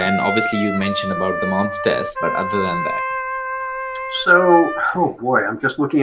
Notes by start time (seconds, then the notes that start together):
0.00 F5
0.53 E5
0.82 D5
2.15 C5
4.31 D5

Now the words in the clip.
And obviously, you mentioned about the mom's test, but other than that, so oh boy, I'm just looking